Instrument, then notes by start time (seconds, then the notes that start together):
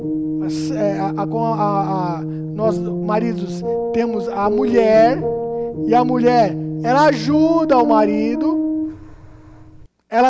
tuba
0.00 D#3
2.63 F3
3.61 A#3
4.42 G#3
4.69 G3
4.92 D#3
5.21 A#3
5.73 D#3
7.30 D#4
7.81 D4
8.32 D#4